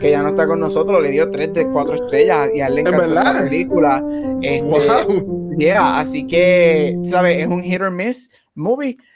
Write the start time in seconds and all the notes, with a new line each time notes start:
0.00 G3
1.57 C4
1.84 B3
2.10 A3
2.65 B3
3.16 C4
3.70 D4
4.22 C4
4.47 A#3
4.76 A3
5.02 G3
5.27 F3
5.78 C4
6.32 F3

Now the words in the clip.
que ya no está con nosotros, le dio 3 de 4 estrellas y a él le ¿En encantó esta verdad? película. Este, Wow. Yeah, así que, ¿sabes? Es un hit or miss movie,